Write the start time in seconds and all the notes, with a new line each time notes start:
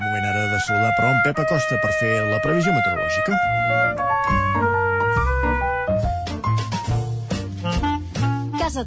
0.00 F#5
0.67 F5
1.34 D#5
2.63 F5
2.96 D#5
3.30 F5
3.97 C#5
4.61 A#4
5.25 B4